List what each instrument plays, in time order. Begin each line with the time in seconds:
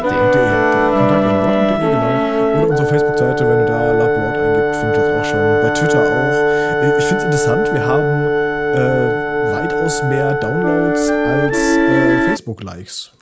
0.00 bassoon B3, viola D4, horn B4, clarinet F#5
0.48 bassoon A3
0.90 bassoon G3, clarinet E5
1.79 bassoon A3, viola C#4, horn A4
2.68 bassoon D3, viola D4, clarinet F#5
10.61 bassoon D4
11.06 clarinet G5
11.49 bassoon C#4, viola E4, clarinet A5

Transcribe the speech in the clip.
De. ähm, De, de, kontakt.laward.de, genau. Oder unsere Facebook-Seite, wenn ihr da Labroad eingibt, findet ihr das auch schon. Bei Twitter auch. Ich finde es interessant, wir haben äh, weitaus mehr Downloads als äh, Facebook-Likes.